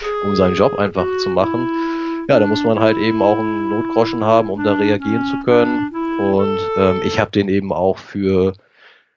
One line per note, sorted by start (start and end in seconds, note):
0.01 0.92 G#4
0.94 1.38 F#4
1.38 2.28 E4
2.28 2.73 D4
2.73 4.54 E4
4.55 4.98 D4
4.98 5.43 C#4
5.46 5.90 D4
5.90 6.36 E4
6.36 7.26 A4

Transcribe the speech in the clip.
um seinen Job einfach zu machen. Ja, da muss man halt eben auch einen Notgroschen haben, um da reagieren zu können. Und ähm, ich habe den eben auch für